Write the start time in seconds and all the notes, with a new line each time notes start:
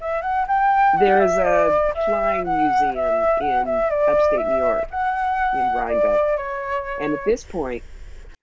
0.00 E5
0.21 F#5
0.47 G5
0.97 F#5
1.19 E5
1.44 D5
1.94 E5
2.44 F#5
2.94 E5
3.40 F#5
3.65 E5
3.89 D5
4.37 E5
4.90 F#5
5.87 D5
6.36 C#5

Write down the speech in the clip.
There's a flying museum in upstate New York, in Rhinebeck. And at this point,